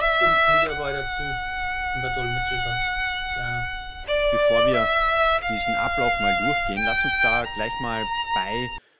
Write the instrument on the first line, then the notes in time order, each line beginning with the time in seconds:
violin
0.00 E5
0.68 F#5
4.07 D5
4.73 E5
5.41 F5
6.75 G5
7.43 A#5